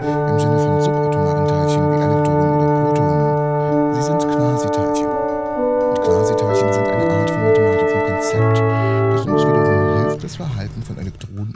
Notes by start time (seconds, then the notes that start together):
0.00 D3 D4 A4 F#5
3.68 D4
5.11 C#4
5.55 B3 B4
6.02 A3
6.47 G3 E5
6.95 E3
7.37 A3 A4
8.34 A2 C#4
8.79 G4
9.23 D3 A3 F#4 D5